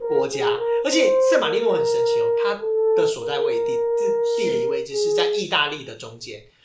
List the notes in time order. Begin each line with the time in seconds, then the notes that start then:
0.00 A#4
0.29 G#4
0.57 A#4
0.88 C5
1.42 A#4
2.59 A4
3.20 A#4
4.90 G#4